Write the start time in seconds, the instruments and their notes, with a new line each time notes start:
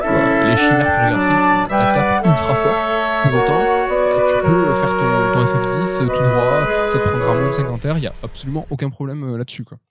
0.00 bassoon C#4, clarinet E4, oboe A4, flute E5
0.55 bassoon D4, clarinet D4, flute F#5
0.83 flute G5
1.12 bassoon F#3, oboe D5, flute A5
1.68 bassoon G3, clarinet B4, oboe E5, flute G5
1.93 oboe D5, flute F#5
2.20 bassoon A3, clarinet A4, oboe C#5, flute E5
3.30 bassoon A#3, clarinet F#4, flute F#5
3.87 bassoon B3, flute D5
4.16 oboe B4
4.41 bassoon F#3, oboe A#4, flute C#5
6.06 bassoon B3, oboe B4, flute D#5
6.62 bassoon G#3, clarinet G#4
7.17 bassoon E3, flute C#5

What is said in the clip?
Tu vois, les chimères purgatrices, euh, elles tapent ultra fort. Pour autant, bah, tu peux faire ton, ton FF10 euh, tout droit, ça te prendra moins de 50 heures, il y a absolument aucun problème euh, là-dessus.